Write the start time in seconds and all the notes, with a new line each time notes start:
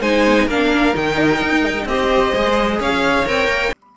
0.00 G#3 D#4 C5 G#5
0.45 A#3 D4 A#4 F5
0.94 D#3 D#4 G5
1.41 D#4
1.85 C4 G4 D#5
1.92 C5
2.34 G#3 G#4
2.79 C#4 C#5 F5
3.25 C4 A#4 G5
3.47 A#3